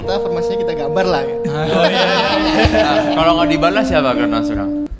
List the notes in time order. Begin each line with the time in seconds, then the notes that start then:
0.02 A#3
2.28 D#4
3.00 D4
3.17 D#4
3.38 D4
3.73 C4
4.12 D4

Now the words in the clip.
kita formasinya kita gambar lah. Ya. Ah. Oh, iya, iya. nah, kalau nggak dibalas siapa gelandang serang?